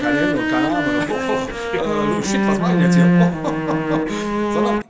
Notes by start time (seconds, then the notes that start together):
0.00 D4
0.36 D#4
0.71 D4
1.10 C4
1.50 A#3
1.84 G#3
2.25 G3
2.59 F3
3.32 D#3
4.08 G#3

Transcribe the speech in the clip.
keine Hände und keine Arme. Oh, äh, shit, was mache ich denn jetzt hier? Sondern